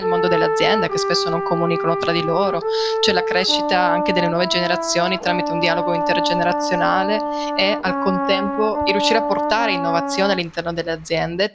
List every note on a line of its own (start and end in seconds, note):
0.00 0.87 A4
0.89 2.60 G4
2.60 3.47 A4
3.47 4.34 D4
4.34 5.21 E4
5.22 7.83 D4
7.85 8.72 C#4
8.72 9.55 D4
9.55 10.42 C#4